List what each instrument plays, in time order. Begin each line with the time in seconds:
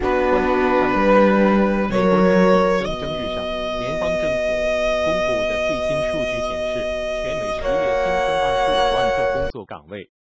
0.00 cello B3, viola D4, horn F#4, violin B4
0.94 cello G3, horn B4
1.87 cello F#3, viola F#4, violin C#5
1.93 horn A#4
2.84 cello B3, horn B4, violin D#5
7.59 cello A#3, horn C#5, violin F#5